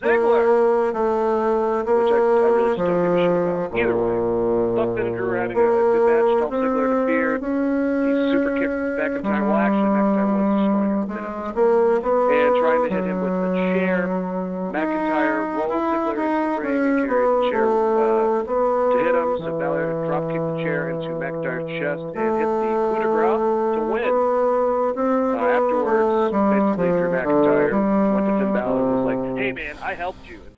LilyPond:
\new Staff \with { instrumentName = "bassoon" } { \time 4/4 \tempo 4 = 65 ais4 a4 ais4 f4 | ais,2 ais4 c'4 | cis'2 g2 | gis8 ais8 b4 fis2 |
dis'4 e'8 dis'8 cis'8 b8 a4 | b4 e2. | a2 b4 c'8 b8 | a8 g8 f8 d8 g4 c4 | }